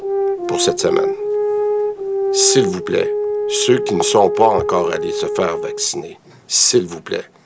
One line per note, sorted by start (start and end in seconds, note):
0.00 0.37 G4
0.37 0.76 F4
0.78 1.15 G4
1.15 1.94 G#4
1.96 2.75 G4
2.75 5.89 G#4